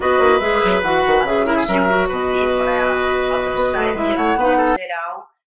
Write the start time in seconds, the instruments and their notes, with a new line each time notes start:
0.00 bassoon B3, clarinet F#4, oboe B4, flute D#5
0.19 bassoon A#3
0.39 bassoon G#3, clarinet G#4, flute E5
0.64 bassoon F#3
0.82 bassoon E3, clarinet F#4, flute F#5
1.06 bassoon D#3
1.22 bassoon C#3, clarinet G#4, flute E5
1.46 clarinet E4, oboe A#4
1.55 oboe G#4
1.67 bassoon F#3, clarinet C#4, oboe A#4
1.89 clarinet F#4
2.08 bassoon B2, oboe B4, flute D#5
3.54 bassoon B3
3.75 bassoon A3
3.93 bassoon G#3, clarinet E4, flute E5
4.16 bassoon A3, oboe C#5, flute F#5
4.35 bassoon B3, clarinet D#4, oboe B4
4.57 oboe A4